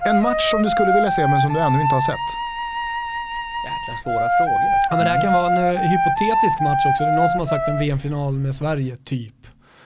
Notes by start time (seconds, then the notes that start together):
0.00 F5
0.21 D#5
0.64 F5
1.05 G5
1.48 A5
2.11 A#5
4.04 F5
4.45 G5
4.88 F5
5.73 G5
6.15 A5
6.58 G5
6.98 F5
7.45 E5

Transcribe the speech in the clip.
En match som du skulle vilja se men som du ännu inte har sett. Jäkla svåra frågor. Ja, men det här kan vara en uh, hypotetisk match också. Det är någon som har sagt en VM-final med Sverige, typ.